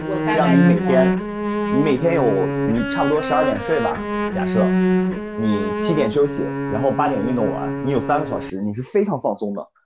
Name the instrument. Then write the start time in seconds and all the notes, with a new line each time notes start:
cello
0.00 D#3
0.38 F3
0.78 F#3
1.17 G#3
1.97 C#3
2.76 C#4
3.17 C4
3.56 A#3
3.96 G#3
4.31 F#3
5.15 G#3
6.12 C#3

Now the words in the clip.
我大概这样你每天，你每天有你差不多十二点睡吧，假设你七点休息，然后八点运动完，你有三个小时，你是非常放松的，